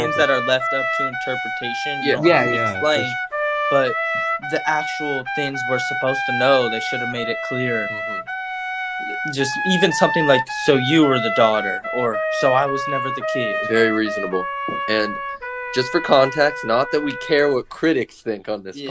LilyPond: \new Staff \with { instrumentName = "trumpet" } { \time 4/4 \tempo 4 = 109 d''4 e''4 fis''4 g''4 | e''4 fis''4 d''4 e''4 | fis''4. g''8 fis''4 g''4 | fis''4 e''2 fis''4~ |
fis''4 gis''4 a''4 gis''8 fis''8 | e''4 fis''8 e''8 dis''4 cis''4 | dis''4 e''8 dis''8 cis''2 | b'1 | }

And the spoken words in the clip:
things that are left up to interpretation. You Yeah. Yeah, yeah, explain. But the actual things we're supposed to know, they should have made it clear. hmm Just even something like, "So you were the daughter," or "So I was never the kid." Very reasonable. And just for context, not that we care what critics think on this Yeah.